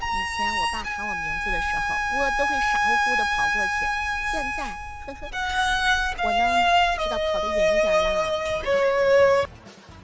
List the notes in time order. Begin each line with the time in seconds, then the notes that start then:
0.00 A#5
0.84 G#5
5.32 F#5
6.18 F5
6.98 D#5
8.65 C#5